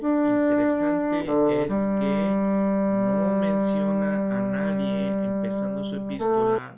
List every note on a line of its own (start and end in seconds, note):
0.00 1.23 D4
1.25 1.66 D3
1.68 6.18 G3
6.18 6.58 A3